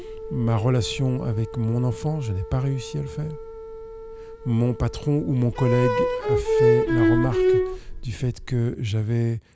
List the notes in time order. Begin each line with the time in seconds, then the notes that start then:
0.00 A4
5.55 B4
6.21 G#4
6.44 A4
6.86 E4
7.31 F#4